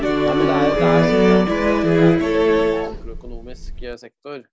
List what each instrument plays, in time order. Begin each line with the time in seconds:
0.00 cello D3, viola D4, violin F#4 D5
0.39 viola C#4
0.74 cello E3, viola B3, violin G#4
1.09 cello F#3, violin A4
1.47 cello G#3, viola E4, violin B4
1.83 cello E3, violin G#4
2.19 cello A3, violin A4 C#5